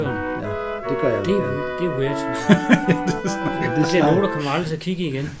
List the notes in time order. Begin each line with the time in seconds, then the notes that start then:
0.00 B2 D#4 F#4 B4
0.42 G#3 G#4 B4 E5
0.80 A#3 F#4 C#5
1.23 B3 B4 D#5
2.01 C#4 E4 A4 E5
2.39 D4 F#5
2.61 C#4
2.82 B3 B4
3.04 A3
3.22 G3 E4 G5
3.39 F#3
3.64 E3
4.02 A3 A4 C5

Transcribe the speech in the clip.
bøgerne. Ja, det gør jeg Det er, gerne. we- det er weird, synes jeg. Ja, det De der snakker- noter kommer aldrig til at kigge igen.